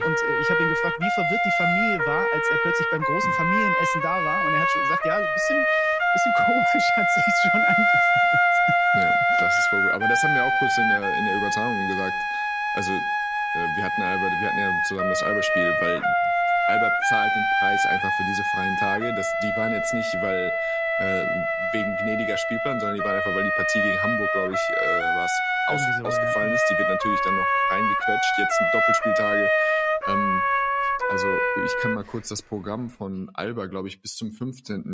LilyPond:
\new Staff \with { instrumentName = "trumpet" } { \time 4/4 \tempo 4 = 60 ais'4 f''4 ais'4 c''4 | cis''4 dis''4 f''2~ | f''2 g''4 gis''4~ | gis''2. dis''4 |
f''4 g''4 gis''4 e''4~ | e''2. dis''4~ | dis''8 e''8 fis''4 dis''4 cis''4 | fis''8 e''8 dis''4 cis''4 b'4 | }